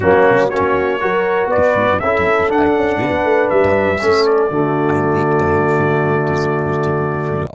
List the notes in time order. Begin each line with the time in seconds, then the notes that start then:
0.00 F#3 A#3 C#4 F#4
0.49 A#3 C#4 F#4 C#5
1.00 F#3 F#4 A#4
1.46 B3 B4 D5
1.99 C#4 E4 A4 E5
2.48 D4 F#5
2.75 C#4
3.00 B3 B4
3.24 A3
3.49 G3 E5
4.01 A3 C#4 A4
4.25 D5
4.50 D3 A3 F#4